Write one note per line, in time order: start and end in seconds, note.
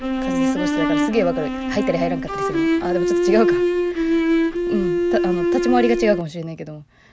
0.00 0.56 C4
0.56 1.10 D4
1.10 2.23 C4
2.27 2.53 G4
2.53 2.81 E4
2.81 3.94 F4
3.95 4.52 E4
4.53 6.21 F4